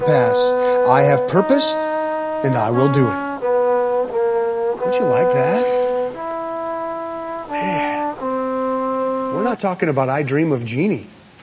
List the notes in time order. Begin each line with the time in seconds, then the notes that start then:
0.00 B3
1.33 D#4
2.72 C#4
3.40 B3
4.09 A#3
4.78 B3
6.13 E4
7.48 D4
8.20 C4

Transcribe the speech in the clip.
pass. I have purposed and I will do it. Don't you like that? Man, we're not talking about I dream of Jeannie,